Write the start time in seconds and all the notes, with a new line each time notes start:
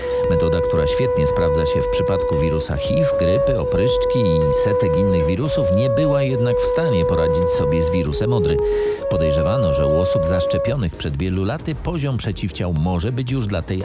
0.00 B4
2.74 C#5
3.59 B4
5.41 C#5
6.29 B4
8.08 G#4
8.98 C#5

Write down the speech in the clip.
Metoda, która świetnie sprawdza się w przypadku wirusa HIV, grypy, opryszczki i setek innych wirusów, nie była jednak w stanie poradzić sobie z wirusem odry. Podejrzewano, że u osób zaszczepionych przed wielu laty poziom przeciwciał może być już dla tej